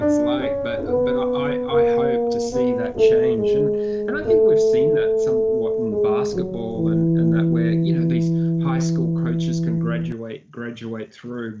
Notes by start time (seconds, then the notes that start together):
0.00 D4
0.40 C#4
0.87 B3
1.70 A#3
2.52 B3
2.97 A3
3.36 G#3
4.25 A3
5.90 G#3
6.34 F#3
6.75 E3